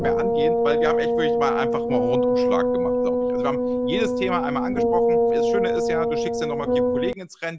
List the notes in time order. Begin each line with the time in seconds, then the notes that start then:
0.00 A#3
1.88 B3
4.75 A#3
6.65 B3